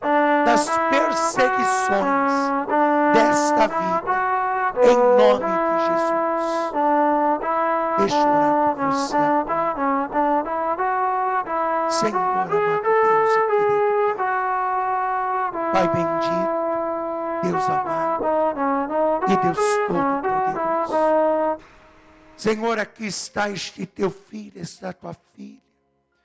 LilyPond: \new Staff \with { instrumentName = "trombone" } { \time 4/4 \tempo 4 = 89 d'4 e'4 fis'4 cis'4 | d'4. e'8 fis'4 b4 | e'2 d'4 e'4 | d'4 cis'8 d'8 e'8 cis'8 d'8 e'8 |
fis'4 e'4 fis'8 gis'8 a'4 | gis'4 fis'2 e'4~ | e'2 fis'8 e'8 dis'8 cis'8 | dis'8 fis'8 gis'8 cis'8 fis'8 e'8 dis'4 | }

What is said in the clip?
das perseguições desta vida, em nome de Jesus. Deixa eu orar por você agora. Senhor, amado Deus e querido Pai, Pai bendito, Deus amado e Deus todo-poderoso. Senhor, aqui está este teu filho, esta tua filha,